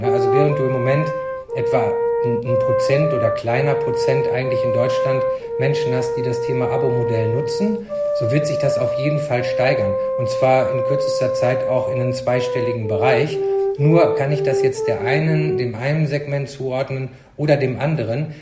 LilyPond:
\new Staff \with { instrumentName = "horn" } { \time 4/4 \tempo 4 = 122 g'4 c''2 ais'4~ | ais'4 c''4 d''4 ais'4~ | ais'4 c''2 ais'4~ | ais'1 |
d''2. c''4~ | c''1~ | c''4 b'4 a'4 g'4 | a'4 g'4 a'8 g'8 fis'4 | }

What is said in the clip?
Ne? Also während du im Moment etwa ein Prozent oder kleiner Prozent eigentlich in Deutschland Menschen hast, die das Thema Abo-Modell nutzen, so wird sich das auf jeden Fall steigern. Und zwar in kürzester Zeit auch in einen zweistelligen Bereich. Nur kann ich das jetzt der einen, dem einen Segment zuordnen oder dem anderen.